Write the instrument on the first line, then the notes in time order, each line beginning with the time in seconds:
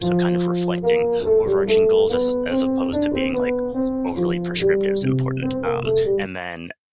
tuba
0.01 F3
0.82 A#3
1.25 A3
1.45 G3
1.67 A3
2.09 B3
2.50 C4
2.92 D4
3.13 C4
3.32 B3
3.73 C4
4.16 F3
4.60 G3
5.02 C3
5.42 C4
5.63 A#3
5.84 A3
6.04 G3